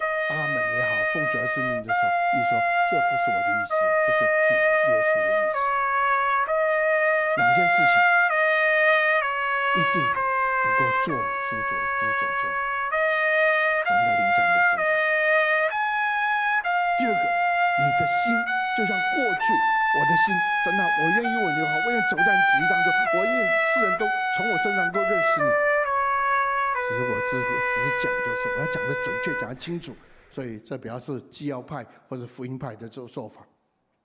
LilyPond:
\new Staff \with { instrumentName = "trumpet" } { \time 4/4 \tempo 4 = 65 dis''2 f''2 | dis''2 cis''4 dis''4 | f''4 dis''4 cis''4 c''4 | cis''2 dis''4 f''4 |
dis''4 gis''4 f''2 | fis''4 a''4 gis''4 fis''4 | g''8 fis''8 e''4 fis''4 e''8 d''8 | cis''4 b'2. | }